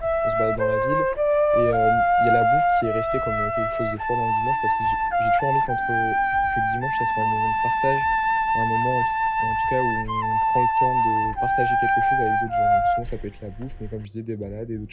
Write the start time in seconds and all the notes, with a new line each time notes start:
0.00 E5
0.58 C5
1.16 D5
1.71 F5
2.82 E5
3.98 A5
5.11 F5
5.38 A5
5.67 G5
6.80 A5
10.07 C6
10.21 A5
11.35 G5
12.48 F5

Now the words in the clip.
on se balade dans la ville. Et euh, il y a la bouffe qui est restée comme quelque chose de fort dans le dimanche parce que j'ai toujours envie qu'entre que le dimanche ça soit un moment de partage et un moment en tout, cas où on prend le temps de partager quelque chose avec d'autres gens. Donc souvent ça peut être la bouffe, mais comme je disais des balades et d'autres